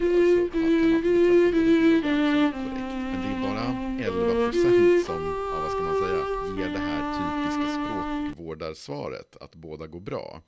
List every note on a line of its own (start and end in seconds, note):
0.00 0.49 F4
0.53 1.02 E4
1.02 1.52 F4
1.52 2.02 E4
2.02 2.52 D4
2.52 4.03 C4
4.05 4.52 A#3
4.52 5.03 F4
5.06 6.56 G4
6.56 8.33 D4